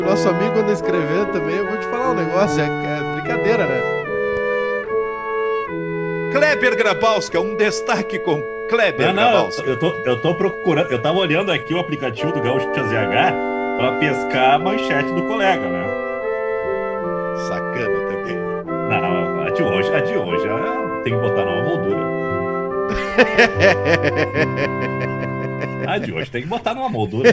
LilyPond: <<
  \new Staff \with { instrumentName = "trumpet" } { \time 4/4 \tempo 4 = 74 gis'4 cis''2 fis''4 | e''4 d''4 cis''4 b'4~ | b'4 cis''2.~ | cis''2. d''4 |
f''2 e''2~ | e''4 d''2 e''4 | d''4 c''4 d''4 e''4 | d''4.~ d''16 c''2~ c''16 | }
  \new Staff \with { instrumentName = "horn" } { \time 4/4 e'2 a'2 | gis'8 a'8 b'4 a'4 gis'4 | b'4 a'2.~ | a'2. g'4~ |
g'2. c''4~ | c''2 b'8 a'8 g'4~ | g'4 e'4 g'2~ | g'4. f'8 e'2 | }
  \new Staff \with { instrumentName = "trombone" } { \time 4/4 b4 cis'4 fis'2 | b4 e'2.~ | e'1~ | e'2. d'4~ |
d'2 c'4 g'4 | a'2 g'4 c'4 | b4 c'4 b4 c'4~ | c'8 a8 b4 g2 | }
  \new Staff \with { instrumentName = "tuba" } { \time 4/4 e4 a8 gis8 fis8 e8 d4 | e8 fis8 gis4 a4 e4 | gis4 a2.~ | a2. ais4 |
b2 c'4. b8 | a8 g8 f4 g8 f8 e8 f8 | g4 a4 g8 f8 e8 f8 | g4 g,4 c2 | }
>>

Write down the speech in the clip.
o nosso amigo anda escrevendo também, eu vou te falar um negócio, é, é brincadeira, né? Kleber Grabowska, um destaque com Kleber não, não, Grabowska. Eu tô, eu tô procurando, eu tava olhando aqui o aplicativo do Gaúcho ZH para pescar a manchete do colega, né? Sacana também. Não, a de hoje, a de hoje é, tem que botar numa moldura. A de hoje tem que botar numa moldura.